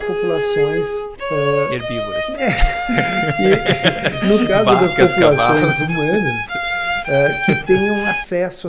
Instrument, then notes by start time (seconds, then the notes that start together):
violin
0.00 G#4
1.19 C#5
1.79 D#5
2.37 F5
4.11 D#5
4.71 F5
5.30 G5
5.88 G#5
6.48 F5
7.04 G5
7.66 G#5